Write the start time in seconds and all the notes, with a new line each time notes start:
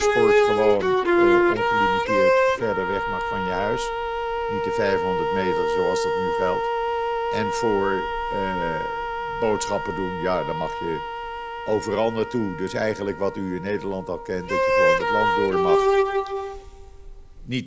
0.00 G#4
0.81 F#4
1.05 F4
1.56 A#4
2.06 C5
2.59 A#4
14.49 C5
15.00 A#4
15.51 G4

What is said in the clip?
sport gewoon uh, ongelimiteerd verder weg mag van je huis. Niet de 500 meter zoals dat nu geldt. En voor uh, boodschappen doen, ja, dan mag je overal naartoe. Dus eigenlijk wat u in Nederland al kent, dat je gewoon het land door mag. Niet